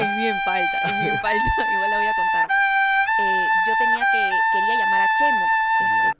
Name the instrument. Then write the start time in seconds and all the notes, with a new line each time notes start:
trumpet
0.00 G5
1.24 A5
2.48 G5
3.06 A5
4.00 G5
4.31 A5